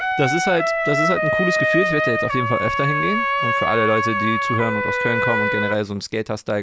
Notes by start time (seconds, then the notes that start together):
0.00 F#5
0.58 E5
1.15 D#5
2.29 C#5
4.58 B4